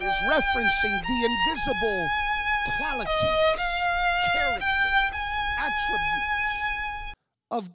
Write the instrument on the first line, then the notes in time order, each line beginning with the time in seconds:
violin
0.00 G5
1.03 A#5
1.55 G#5
3.05 D#5
3.57 F5
4.60 G5
5.12 G#5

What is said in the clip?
is referencing the invisible qualities, characters, attributes of